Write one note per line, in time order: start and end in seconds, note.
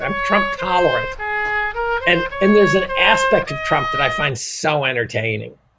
0.00 0.57 C#5
0.57 1.15 C5
1.18 1.75 G#4
1.75 2.00 A#4
2.00 2.29 C5
2.30 2.88 C#5
2.88 3.45 C5
3.46 4.30 D#5